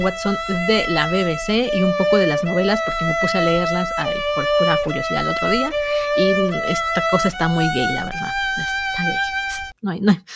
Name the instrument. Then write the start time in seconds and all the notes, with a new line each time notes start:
violin
0.00 E5
1.65 D5
2.45 E5
4.04 D5
4.89 E5
5.71 D5
6.51 E5
7.32 F#5
8.10 G5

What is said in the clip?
Watson de la BBC y un poco de las novelas porque me puse a leerlas por pura curiosidad el otro día y esta cosa está muy gay, la verdad. Está gay. No, no,